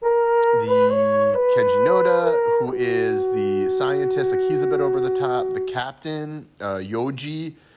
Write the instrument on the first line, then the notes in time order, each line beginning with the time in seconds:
horn
0.02 A#4
0.67 B4
0.89 C#5
1.34 B4
2.22 A#4
2.68 F#4